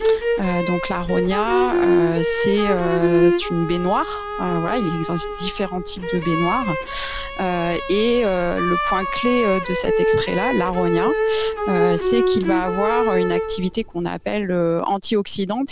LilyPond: \new Staff \with { instrumentName = "viola" } { \time 4/4 \tempo 4 = 140 a'8 ais'8 c''4. ais'8 gis'8 fis'8 | f'4 ais'4 gis'8 fis'8 f'4 | gis'1~ | gis'2 ais'8 cis''4 c''8 |
cis''1 | d''4 cis''4. b'8 a'4 | b'4 a'2 gis'4 | fis'4 e'8 a'2~ a'8 | }